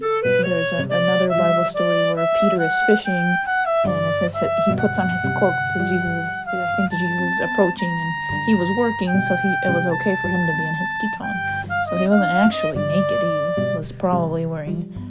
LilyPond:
\new Staff \with { instrumentName = "clarinet" } { \time 4/4 \tempo 4 = 139 a'8 b'8 cis''4 d''4 e''4 | d''4 e''4 fis''4 g''4 | fis''8 e''8 d''4 e''4 fis''4~ | fis''2. f''4 |
a''2 ais''2~ | ais''4 g''2 a''4~ | a''2 g''4 f''8 dis''8 | f''4 dis''8 d''2~ d''8 | }